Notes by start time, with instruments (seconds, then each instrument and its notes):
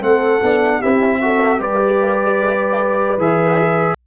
0.00 tuba A3, trombone C4, horn A4, trumpet F#5
0.42 tuba B3, trombone D4
0.78 tuba C4, trombone E4, horn G4, trumpet E5
1.21 trombone F#4, horn A4
1.59 tuba G3, trombone G4, horn B4, trumpet D5
3.17 tuba E3, trombone G#4, trumpet E5